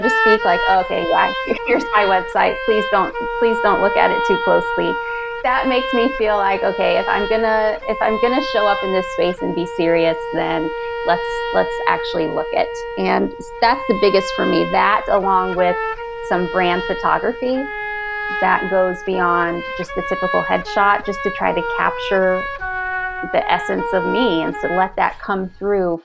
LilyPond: \new Staff \with { instrumentName = "oboe" } { \time 4/4 \tempo 4 = 77 a'8 ais'8 c''4 ais'4 c''4 | ais'2. c''4 | ais'2 c''2 | ais'1~ |
ais'4. c''2 ais'8 | a'8 ais'2 gis'4.~ | gis'8 ais'8 c''8 cis''4 gis'8 cis''8 ais'8 | b'8 cis''8 fis'4 gis'8 ais'4 gis'8 | }